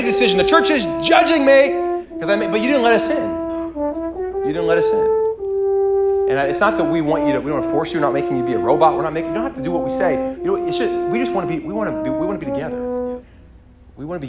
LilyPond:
\new Staff \with { instrumentName = "horn" } { \time 4/4 \tempo 4 = 145 g'2 e'2 | f'4 e'2.~ | e'4 d'8 e'8 fis'8 g'8 a'4~ | a'4 g'2~ g'8 f'8 |
e'4 d'4 e'4 f'4~ | f'2 e'4 c'4~ | c'4 f'2. | dis'2 cis'8 b4. | }